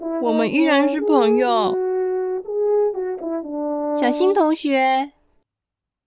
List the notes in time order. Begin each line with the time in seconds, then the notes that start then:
0.00 E4
0.23 D#4
0.50 C#4
0.97 G#4
1.44 F#4
2.44 G#4
2.93 F#4
3.21 E4
3.43 D4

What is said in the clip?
我们依然是朋友。”小新同学，